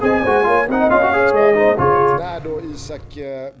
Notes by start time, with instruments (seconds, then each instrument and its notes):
0.00 tuba C4, trombone G#4, horn D#5, trumpet G#5
0.22 tuba G#3, trombone F#4, horn C5
0.43 tuba A#3, trombone F4, horn C#5
0.67 tuba C4, trombone D#4, horn D#5, trumpet F#5
0.90 tuba C#4, trombone F4, trumpet F5
1.02 trombone F#4
1.12 trombone G#4, horn C#5
1.32 tuba G#3, trumpet D#5
1.54 trombone D#4, horn C5
1.77 tuba C#3, trombone F4, horn G#4, trumpet C#5